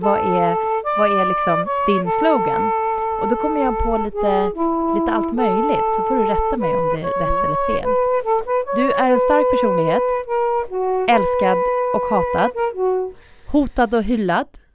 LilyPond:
\new Staff \with { instrumentName = "saxophone" } { \time 4/4 \tempo 4 = 146 a'2 d''2 | cis''4 a'2.~ | a'2 gis'4 e'4~ | e'4 a'2. |
b'4 cis''2 b'4 | a'8 b'8 cis''4 b'2~ | b'4 ais'4 fis'4 b'4~ | b'2~ b'8 ais'8 fis'4 | }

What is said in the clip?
Vad är, vad är liksom din slogan? Och då kommer jag på lite, lite allt möjligt, så får du rätta mig om det är rätt Mm. eller fel. Du är en stark personlighet, älskad och hatad, hotad och hyllad.